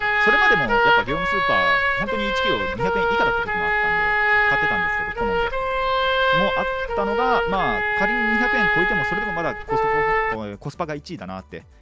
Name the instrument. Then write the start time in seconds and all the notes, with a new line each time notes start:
oboe
0.00 G#4
0.68 A#4
1.07 C#5
2.07 C5
2.78 A#4
3.46 G#4
5.15 A#4
5.51 C5
6.88 A#4
7.57 G#4
9.68 A4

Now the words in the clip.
それまでもやっぱ業務スーパー本当に1キロ200円以下だった時もあったんで買ってたんですけど好んで。もあったのがまあ仮に200円超えてもそれでもまだコスパコスパが1位だなって